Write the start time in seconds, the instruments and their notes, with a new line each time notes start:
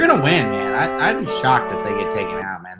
0.00 double bass C4, cello C4, saxophone G4, trumpet E5
1.23 double bass F#3, cello A3, saxophone A4, trumpet D5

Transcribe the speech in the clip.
They're gonna win, man. I, I'd be shocked if they get taken out, man.